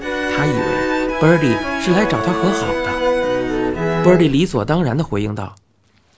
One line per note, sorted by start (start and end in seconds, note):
0.00 0.55 D4
0.00 1.08 F#4
0.00 1.62 B4
0.00 0.53 F#5
0.56 1.10 D#4
0.56 1.08 A5
1.08 1.37 E4
1.08 3.21 E4
1.08 2.14 G#5
1.37 1.62 D#4
1.62 1.88 C#4
1.62 2.64 C#5
1.88 2.15 B3
2.14 2.68 A3
2.14 3.73 F#5
2.64 3.44 B4
2.71 3.23 B3
3.21 3.75 B2
3.21 3.73 D#4
3.49 3.75 A4
3.73 4.28 E3
3.73 4.26 B3
3.73 4.29 G#4
3.73 4.28 E5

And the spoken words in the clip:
他以为 Birdy 是来找他和好的。Birdy 理所当然的回应道